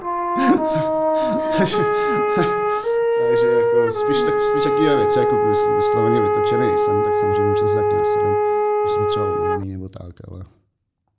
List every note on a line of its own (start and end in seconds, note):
0.00 0.56 F4
0.56 1.69 D#4
1.71 2.83 G#4
2.83 3.94 A#4
3.94 9.60 G#4